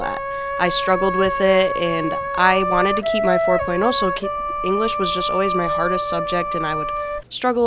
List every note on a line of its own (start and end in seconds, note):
0.00 2.40 C#5
2.40 3.00 D5
3.02 3.58 E5
3.58 4.18 C#5
4.22 7.22 D5